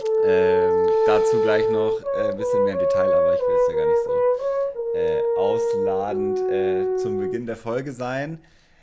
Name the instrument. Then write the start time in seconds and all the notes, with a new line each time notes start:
horn
0.00 A4
2.02 C#5
2.38 B4
2.72 C#5
3.39 B4
3.72 A#4
4.05 B4
4.38 C#5
4.75 A#4
6.08 F#4